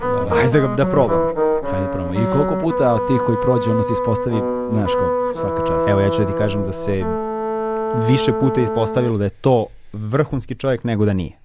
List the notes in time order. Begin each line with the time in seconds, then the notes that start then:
0.00 B3
0.29 A#3
0.50 G#3
0.81 F#3
1.05 E3
1.34 D#3
1.61 C#3
2.13 F#3
2.67 B3
4.29 B2
4.83 B3
5.34 E3
6.99 A3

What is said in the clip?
Da. Ajde da, ga, da probamo. Hajde da probamo. I koliko puta od tih koji prođu, ono se ispostavi, znaš, kao svaka čast. Evo, ja ću da ti kažem da se više puta ispostavilo da je to vrhunski čovjek nego da nije.